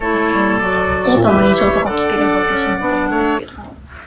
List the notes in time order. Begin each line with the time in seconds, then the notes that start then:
0.00 A3 E4 A4 C#5
0.33 G3
0.58 F#3 F#4 D5
1.23 E3 G4 B4 E5
1.56 C#5
1.85 D3 A4 D5 F#5
2.14 D4
2.48 C#4
2.79 B3 D4
3.09 A3 C#5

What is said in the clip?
えー。はい。太田の印象とか聞ければ嬉しいなと思うんですけども